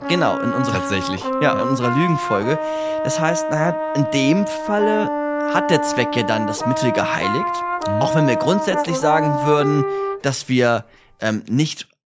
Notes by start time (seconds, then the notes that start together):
0.00 C#4
1.22 C4
1.81 F4
2.41 D#4
4.78 D4
6.60 D#4
7.21 F4
7.81 D#4
8.72 D4
8.87 C4
9.00 D4
9.59 G4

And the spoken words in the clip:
Genau, in unserer Tatsächlich. ja, in unserer Lügenfolge. Das heißt, naja, in dem Falle hat der Zweck ja dann das Mittel geheiligt. Auch wenn wir grundsätzlich sagen würden, dass wir ähm, nicht